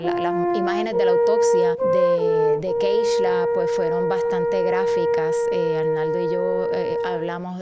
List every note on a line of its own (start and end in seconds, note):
0.02 0.90 F4
0.91 1.78 A#4
1.78 2.18 C5
2.18 2.62 A4
2.66 7.44 A#4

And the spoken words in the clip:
la- las imágenes de la autopsia de, de Keishla pues fueron bastante gráficas. Eh, Arnaldo y yo hablamos